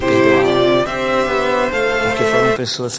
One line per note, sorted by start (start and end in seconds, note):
0.00 0.86 C3
0.00 0.43 E4
0.00 0.85 G4
0.00 0.43 C5
0.43 0.86 F4
0.43 0.86 D5
0.86 1.27 C4
0.86 1.71 G4
0.86 2.56 C5
0.86 1.71 E5
1.27 1.70 B3
1.71 2.56 A3
1.71 2.56 A4
1.71 2.15 F5
2.15 2.56 E5